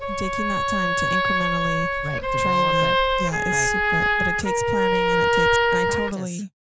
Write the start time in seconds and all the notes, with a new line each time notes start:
0.00 C#5
2.22 C5
3.31 G#4
4.44 A#4